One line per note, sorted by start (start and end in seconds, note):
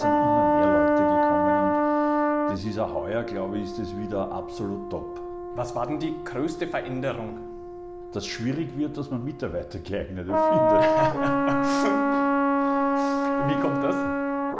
0.00 2.56 D4
2.56 10.28 F4
10.30 11.14 D#4
11.14 14.56 C#4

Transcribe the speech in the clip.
sind immer mehr Leute gekommen und das ist auch heuer, glaube ich, ist das wieder absolut top. Was war denn die größte Veränderung? Dass es schwierig wird, dass man Mitarbeiter geeignete findet. Wie kommt das?